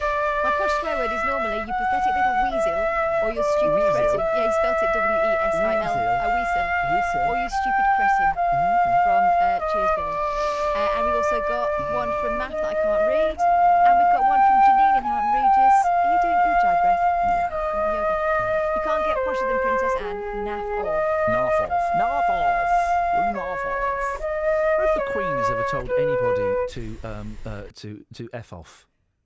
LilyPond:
\new Staff \with { instrumentName = "flute" } { \time 4/4 \tempo 4 = 72 d''4 e''4 fis''4 e''4 | d''4 e''2 f''4~ | f''4 g''4 f''4. dis''8 | d''2. dis''4 |
f''4 g''4 gis''8 g''8 f''4~ | f''4 dis''2 c''4 | gis'4 dis''4 f''2 | cis''4 dis''4 cis''4 b'4 | }